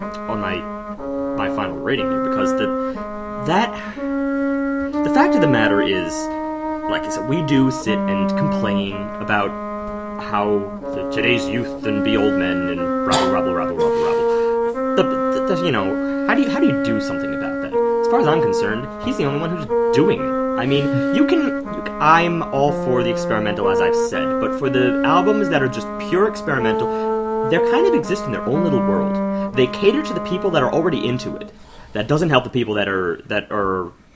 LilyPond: \new Staff \with { instrumentName = "bassoon" } { \time 4/4 \tempo 4 = 61 gis4 cis4 c'4 gis4 | cis'4 d'4 dis'2 | g4 gis2 cis4 | cis'4 c'4 ais4 c'4 |
cis'2 ais4 gis4 | ais8 c'8 cis'4 gis4 f4 | ais8 c'8 cis'4 gis4 a4 | ais8 gis8 g4 gis2 | }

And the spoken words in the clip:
on my my final rating here because the that the fact of the matter is, like I said, we do sit and complain about how the, today's youth and be old men and rabble rabble rabble rabble rabble. The, the, the, you know how do you how do you do something about that? As far as I'm concerned, he's the only one who's doing it. I mean, you can, you. I'm all for the experimental, as I've said, but for the albums that are just pure experimental, they kind of exist in their own little world. They cater to the people that are already into it. That doesn't help the people that are that are